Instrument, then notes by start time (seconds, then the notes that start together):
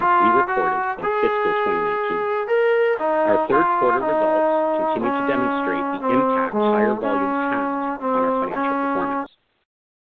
trombone
0.00 F4
0.47 F#4
1.02 G#4
2.47 A#4
2.99 D#4
3.51 F4
4.00 D#4
5.02 C#4
6.00 C4
6.52 G#3
7.01 C#4
8.00 C4
8.54 C#4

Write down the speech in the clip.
we reported in fiscal 2019. Our third quarter results continue to demonstrate the impact higher volumes have on our financial performance.